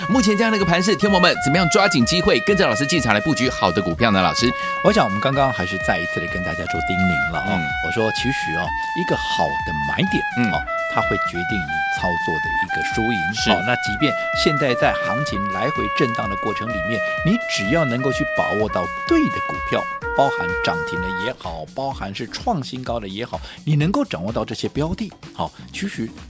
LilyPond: \new Staff \with { instrumentName = "trumpet" } { \time 4/4 \tempo 4 = 90 cis''4. dis''8 f''4 dis''4~ | dis''2 cis''2 | dis''2 f''4 fis''4 | gis''4 a''2 gis''8 fis''8 |
e''4 fis''8 g''8 a''4 g''4 | fis''4 e''4 d''4 cis''4~ | cis''4 dis''4 e''4 dis''4 | cis''2 ais'2 | }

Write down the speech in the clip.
目前这样的一个盘势，天友们怎么样抓紧机会，跟着老师进场来布局好的股票呢？老师，我想我们刚刚还是再一次的跟大家做叮咛了啊、哦。嗯、我说其实哦，一个好的买点，嗯，哦，它会决定你操作的一个输赢。是、哦，那即便现在在行情来回震荡的过程里面，你只要能够去把握到对的股票。包含涨停的也好，包含是创新高的也好，你能够掌握到这些标的，好，其实